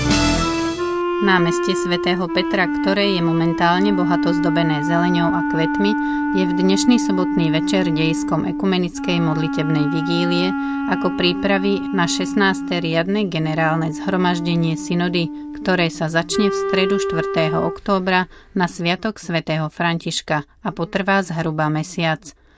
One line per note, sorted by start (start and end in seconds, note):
0.00 0.37 D4
0.40 0.75 E4
0.75 2.23 F4
2.24 2.59 E4
2.59 2.96 D4
2.97 3.71 E4
3.71 8.89 D4
8.92 13.34 C#4
13.34 16.30 D4
16.30 17.78 G4